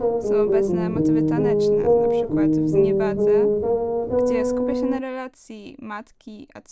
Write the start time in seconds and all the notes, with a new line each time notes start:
0.00 A#3
0.23 G#3
0.47 G3
0.68 F3
0.94 D#3
1.36 G#3
1.83 A#3
2.29 D#3
2.72 G3
3.16 G#3
3.62 A#3
4.10 B3